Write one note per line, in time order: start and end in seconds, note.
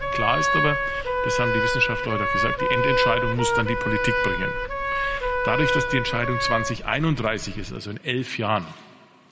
0.00 1.03 C#5
1.04 2.08 B4
2.08 2.58 C#5
2.58 3.35 B4
3.37 3.63 A#4
3.65 4.68 B4
4.69 5.20 C#5
5.21 6.21 B4
6.21 6.73 C#5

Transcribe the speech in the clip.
Klar ist aber, das haben die Wissenschaftler heute auch gesagt, die Endentscheidung muss dann die Politik bringen. Dadurch, dass die Entscheidung 2031 ist, also in elf Jahren,